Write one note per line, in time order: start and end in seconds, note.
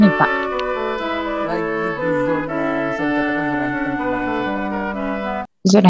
0.00 0.21 D4
0.00 0.98 F#4
0.00 0.48 A4
0.00 0.98 D5
0.24 0.49 C#4
0.50 0.74 B3
0.50 1.49 B4
0.74 0.99 A3
0.98 1.46 G#3
0.98 1.97 E4
0.98 1.23 E5
1.24 1.49 D5
1.46 1.94 A3
1.46 2.23 A4
1.46 1.98 C#5
1.94 2.44 B3
1.94 2.48 B4
2.01 2.47 D4
2.25 2.47 G#4
2.47 2.96 C#4
2.47 2.96 E4
2.47 3.96 A4
2.47 2.97 E5
2.96 4.93 D4
2.96 3.71 D4
2.96 4.93 F#5
3.71 3.95 C#4
3.97 4.22 B3
3.97 4.70 B4
4.25 4.44 A3
4.44 5.43 G3
4.70 4.95 A#4
4.93 5.18 C#4
4.93 5.44 B4
4.93 5.43 E5
5.22 5.45 B3